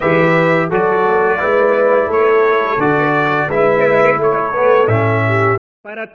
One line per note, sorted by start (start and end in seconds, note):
0.00 0.71 E3
0.00 0.70 G4
0.00 0.67 B4
0.00 0.69 E5
0.69 1.40 F#3
0.69 1.38 F#4
0.69 1.39 A4
0.69 2.11 D5
1.38 2.06 G#3
1.38 2.77 E4
1.38 2.07 B4
2.06 2.76 A3
2.06 3.47 A4
2.06 2.80 C#5
2.77 3.47 D3
2.77 3.50 F#4
2.77 3.50 D5
3.47 4.17 G#3
3.47 4.52 E4
3.47 4.17 B4
3.47 4.20 E5
4.17 4.87 A3
4.17 5.25 A4
4.17 4.87 C#5
4.52 4.87 B3
4.87 5.57 A2
4.87 5.58 C#4
4.87 5.57 E5
5.27 5.58 G4